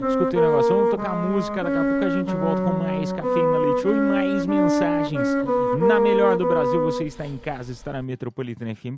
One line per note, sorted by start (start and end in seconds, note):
0.00 0.32 C4
0.34 0.96 A#3
0.96 1.60 G#3
1.60 2.24 C#4
2.26 3.20 F#3
3.20 3.82 B3
3.82 4.46 C#4
4.46 5.10 D4
5.13 5.45 C#4
5.45 5.77 B3
5.79 6.39 A#3
6.39 7.03 B3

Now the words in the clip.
Escutei o negócio. Vamos tocar música, daqui a pouco a gente volta com mais Cafeína Leite Show e mais mensagens. Na melhor do Brasil, você está em casa, está na Metropolitana FM.